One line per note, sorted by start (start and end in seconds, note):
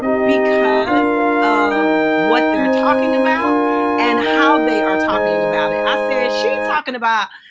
0.00 0.85 C4
0.00 0.85 D#4
0.00 0.87 G4
0.00 0.86 D#5
0.85 1.71 D4
0.85 1.70 F4
0.85 2.57 A#4
0.85 1.70 F5
1.70 3.39 D#4
1.70 2.55 D#4
1.70 2.55 G5
2.55 3.40 C4
2.55 3.37 C5
2.55 4.24 G#5
3.37 4.23 D4
3.37 4.24 F4
3.37 5.06 A#4
4.23 5.07 D#4
4.23 6.77 D#4
4.23 5.09 G5
5.09 6.78 G#3
5.09 6.78 C5
5.09 6.78 G#5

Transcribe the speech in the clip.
because of what they're talking about and how they are talking about it. I said, she's talking about